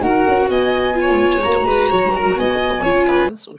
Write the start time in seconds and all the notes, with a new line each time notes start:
0.00 D#4 F#4 A#4 F#5
0.27 C#4
0.48 B3 D#5 G#5
0.93 F4
1.00 C#5
1.42 A#3 F#4 A#5
1.65 G#3 B4
1.89 F#3 C#5
2.15 A#4
2.36 B3 D#5 G#5
2.82 C#4 F4 C#5
3.07 B4